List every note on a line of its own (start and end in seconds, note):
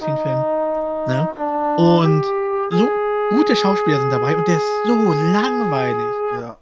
0.00 1.35 D#4
1.36 2.03 D4
2.03 2.70 G4
2.71 6.41 G#4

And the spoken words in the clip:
vielen Filmen. Ne? Und so gute Schauspieler sind dabei und der ist so langweilig. Ja.